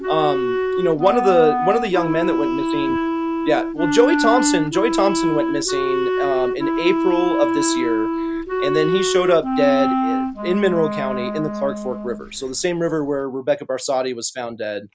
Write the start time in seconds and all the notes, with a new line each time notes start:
0.00 F#4
0.96 B3
1.90 E4
3.75 D4
4.70 E4
5.65 F#4
6.56 E4
8.46 F#4
9.40 C4
10.33 G#3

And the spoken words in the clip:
um, you know, one of the one of the young men that went missing. Yeah, well, Joey Thompson. Joey Thompson went missing um, in April of this year, and then he showed up dead in Mineral County in the Clark Fork River. So the same river where Rebecca Barsotti was found dead.